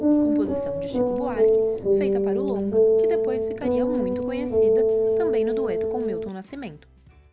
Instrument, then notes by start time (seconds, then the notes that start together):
tuba
0.00 D4
0.47 C#4
0.94 B3
1.35 A3
1.84 G3
2.71 A3
3.62 B3
4.50 A3